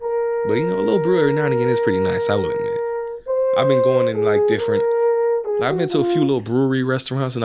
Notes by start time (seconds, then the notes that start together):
0.00 A#4
3.26 C5
4.14 G#4
4.58 A#4
5.44 G#4
5.68 F#4
5.89 F4